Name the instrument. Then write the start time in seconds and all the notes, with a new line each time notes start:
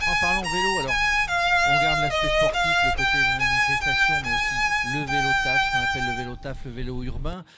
violin
0.00 G#5
0.44 A#5
0.88 G#5
1.27 F5
2.09 D#5
2.53 F5
2.97 G5
3.39 G#5
3.80 G5
4.24 G#5
5.06 G5